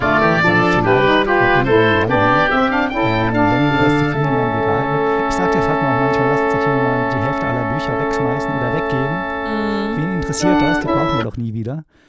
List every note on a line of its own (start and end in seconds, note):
0.00 0.19 D3
0.00 0.41 A3
0.00 0.20 F4
0.00 0.81 D5
0.20 0.41 E3
0.20 0.41 G4
0.41 0.84 F3
0.41 1.04 D4
0.41 0.83 A4
0.83 1.65 G3
0.83 1.25 G4
0.83 1.26 B4
1.05 1.24 D#4
1.24 1.66 F4
1.24 1.63 G4
1.24 1.65 B4
1.63 2.07 A3
1.63 2.06 E4
1.63 2.06 A4
1.63 2.05 C5
2.06 2.49 B3
2.06 2.48 D4
2.06 2.91 G4
2.06 2.50 D5
2.50 2.91 C4
2.50 2.70 C4
2.50 2.70 E5
2.70 2.90 D4
2.70 2.89 F5
2.89 3.32 C#4
2.89 3.33 E4
2.89 3.31 G5
2.95 11.24 A4
3.32 3.73 D4
3.32 4.16 D4
3.32 4.15 F5
3.77 4.13 D3
4.13 10.38 A3
4.13 10.39 C#4
4.13 10.40 E5
10.39 10.81 D4
10.39 10.83 F#5
10.82 11.24 C#4
10.82 11.23 E4
10.82 11.24 E5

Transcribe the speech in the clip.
da vielleicht Erinnerungen dranhängen. Ähm, wenn mir das zu viel in meinem Regal wird. Ich sag der Fatma auch manchmal, lass uns doch hier mal die Hälfte aller Bücher wegschmeißen oder weggeben. Mhm. Wen interessiert das? Die brauchen wir doch nie wieder.